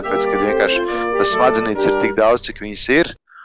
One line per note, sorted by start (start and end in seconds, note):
0.00 0.43 G3
0.00 0.46 A#3
0.00 0.66 G4
0.00 0.23 E5
0.24 0.45 D5
0.46 0.90 A3
0.46 0.89 C4
0.46 0.87 C5
0.71 1.11 F4
0.87 1.29 A#3
0.87 1.28 A#3
0.87 1.72 D5
1.11 1.31 G4
1.28 1.72 F#3
1.28 1.71 A3
1.28 1.73 A4
1.72 2.15 G3
1.72 2.16 D4
1.72 2.16 G4
1.72 2.17 A#4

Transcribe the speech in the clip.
tāpēc, ka vienkārši tas smadzenīts ir tik daudz, cik viņas ir.